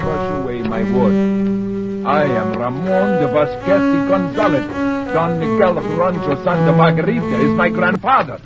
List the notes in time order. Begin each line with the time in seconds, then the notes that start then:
0.00 F#3
0.73 G3
2.15 F#3
2.88 B3
3.60 C#4
4.33 D4
4.72 C#4
5.05 B3
5.41 A3
5.80 G#3
6.14 F#3
6.52 E3
7.21 A3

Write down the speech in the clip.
brush away my word. I am Ramon de Vasquete Gonzalez. Don Miguel of the Rancho Santa Margarita is my grandfather.